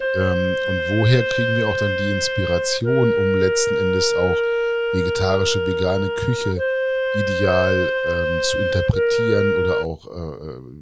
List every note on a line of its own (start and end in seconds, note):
0.00 2.81 C5
2.82 6.56 A#4
6.56 8.91 C5
8.92 9.85 A#4